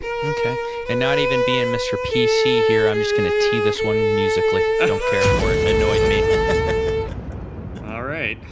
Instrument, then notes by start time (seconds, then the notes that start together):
violin
0.02 A#4
0.85 B4
2.10 A4
2.92 G#4
3.77 A4
5.00 B4
5.40 A4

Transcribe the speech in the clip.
Okay. And not even being Mr. PC here, I'm just going to tee this one musically. Don't care for it. Annoyed me. All right.